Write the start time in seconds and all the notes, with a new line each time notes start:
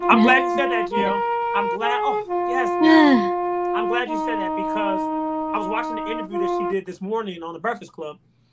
0.00 F4
0.90 A#4
1.78 G#4
2.24 F4
4.03 D#4
6.28 F4